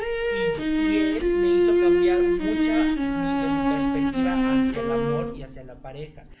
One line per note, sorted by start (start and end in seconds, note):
0.00 0.58 A#4
0.58 1.17 D#4
1.20 2.39 F4
2.39 2.96 D#4
2.96 4.13 C#4
4.13 4.72 C4
4.74 5.34 A#3